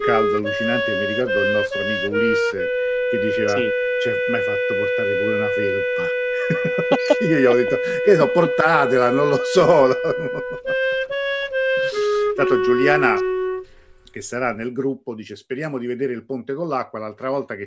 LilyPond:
\new Staff \with { instrumentName = "clarinet" } { \time 4/4 \tempo 4 = 141 gis'4 cis''2 c''4 | cis''4 ais'4 b'2~ | b'1~ | b'1~ |
b'1~ | b'1~ | b'4 c''4 cis''4 c''4 | gis'4 fis'2. | }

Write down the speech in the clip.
caldo allucinante. Mi ricordo il nostro amico Ulisse che diceva: sì. Cioè, mi hai fatto portare pure una felpa. Io gli ho detto: Che so, portatela, non lo so. Tanto Giuliana che sarà nel gruppo, dice speriamo di vedere il ponte con l'acqua, l'altra volta che